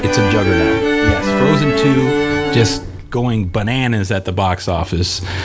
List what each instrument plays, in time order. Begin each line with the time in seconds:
0.00 cello B3, viola D4, violin B4 G5
0.42 cello C#4, viola E4, violin A4
0.81 viola D4, cello D4, violin F#5
1.19 cello G3, violin B4
1.25 violin E5
1.62 cello A3, viola C#4, violin A4
2.02 cello D3, viola D4, violin F#5
2.42 viola C#4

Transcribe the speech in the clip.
It's a juggernaut. Yes, Frozen 2 just going bananas at the box office.